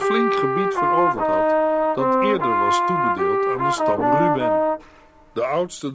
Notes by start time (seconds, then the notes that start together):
0.00 G4
0.75 F4
1.19 D#4
1.98 C4
2.40 F4
3.18 G4
3.58 F4
3.78 D#4
4.00 D4
4.39 D#4